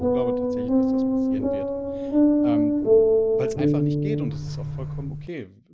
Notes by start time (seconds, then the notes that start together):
0.00 B3
0.68 C4
1.41 C#4
2.11 D4
2.84 A3
3.56 D3